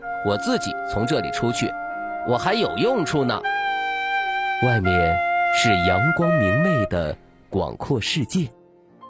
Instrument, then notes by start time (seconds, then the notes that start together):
trumpet
0.00 F5
3.43 G5
4.83 F5
6.21 D#5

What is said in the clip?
我自己从这里出去，我还有用处呢。外面是阳光明媚的广阔世界。